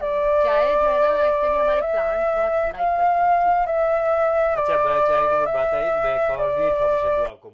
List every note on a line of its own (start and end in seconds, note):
0.00 1.81 D5
1.81 2.71 E5
2.76 3.66 F5
3.66 4.56 E5
4.56 5.45 D5
5.45 6.36 E5
6.37 7.28 D5